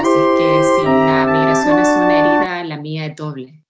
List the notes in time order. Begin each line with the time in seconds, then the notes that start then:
0.00 E4 G4 C5 C6
0.84 C4 E5 A#5
1.26 A5
1.62 D4 D5
1.69 F#4